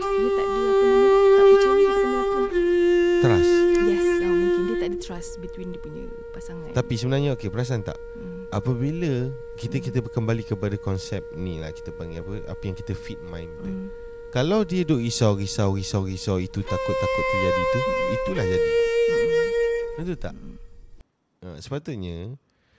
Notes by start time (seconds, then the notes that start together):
0.00 G4
2.51 F4
4.99 A#4
16.67 C5
18.34 A#4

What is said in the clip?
dia tak ada apa nama tu tak percaya kita panggil apa trust. yes uh, mungkin dia tak ada trust between dia punya pasangan Tapi sebenarnya okey perasan tak? Hmm. Apabila kita hmm. kita kembali kepada konsep ni lah kita panggil apa apa yang kita fit mind kita. Hmm. Kalau dia duk risau risau risau risau itu takut-takut terjadi tu, hmm. itulah jadi. Mm-mm. Betul tak? Hmm. Uh, sepatutnya